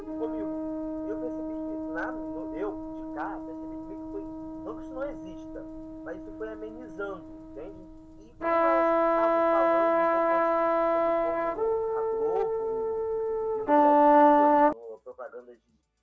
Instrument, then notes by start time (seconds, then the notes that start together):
trombone
0.00 D#4
8.41 E4
11.56 A4
13.67 D4